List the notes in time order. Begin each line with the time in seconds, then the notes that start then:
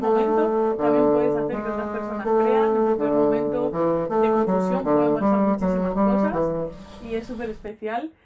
0.00 A3
0.77 D3
1.51 G#3
2.23 A3
2.97 D3
3.72 E3
4.08 A3
4.46 F#3
4.83 D3
5.20 G3
5.60 F#3
5.94 G3
6.31 E3